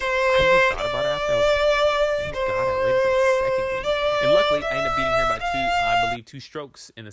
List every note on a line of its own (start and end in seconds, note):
0.00 0.74 C5
0.78 2.32 D5
2.33 3.83 C5
3.83 4.60 D5
4.62 5.38 E5
5.40 6.16 F5